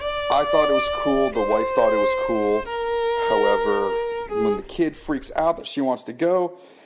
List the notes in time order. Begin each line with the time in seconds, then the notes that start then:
0.00 D5
1.34 C5
2.64 A#4
4.27 G#4